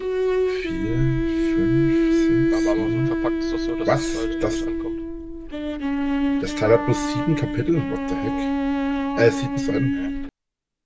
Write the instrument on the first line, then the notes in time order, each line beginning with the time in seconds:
viola
0.00 F#4
0.64 E4
5.51 D4
5.80 C#4
6.45 D4
7.74 C#4